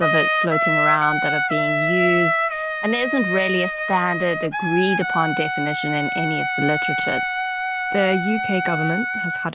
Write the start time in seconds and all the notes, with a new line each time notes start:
0.00 D#5
0.50 E5
1.00 F#5
1.49 E5
2.49 D#5
4.51 G#5
5.00 F#5